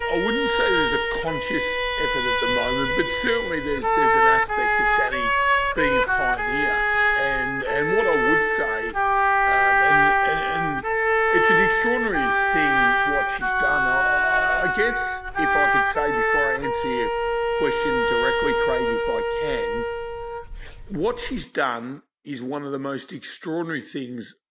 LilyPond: \new Staff \with { instrumentName = "oboe" } { \time 4/4 \tempo 4 = 94 ais'2 b'2~ | b'2 a'4 gis'4 | cis''4 b'8 fis'8 gis'2 | a'2 g'2~ |
g'4 a'2 g'4~ | g'4 fis'2. | g'4 a'4 ais'2~ | ais'1 | }